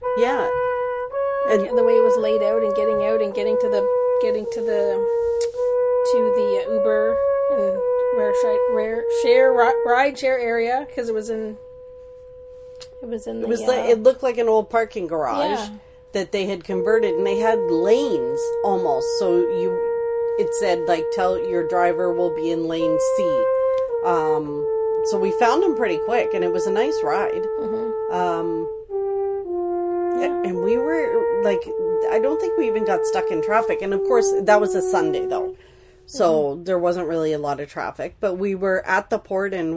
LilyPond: \new Staff \with { instrumentName = "horn" } { \time 4/4 \tempo 4 = 54 b'4 cis''8 b'8 cis''4 b'4 | ais'4 b'4 cis''4 b'4 | ais'4 b'2.~ | b'2. ais'4~ |
ais'1~ | ais'8 c''4 ais'8 a'2~ | a'2 g'8 f'4 ais'8~ | ais'8 a'2 g'8 fis'4 | }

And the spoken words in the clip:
Yeah. And Yeah, the way it was laid out and getting out and getting to the getting to the to the uh, Uber and rare share, rare share ride share area because it was in it was in the it was uh, like it looked like an old parking garage Yeah. That they had converted and they had lanes almost. So you it said like tell your driver will be in lane C. Um so we found him pretty quick and it was a nice ride. Um Yeah. and we were like I don't think we even got stuck in traffic and of course that was a Sunday though. So there wasn't really a lot of traffic, but we were at the port in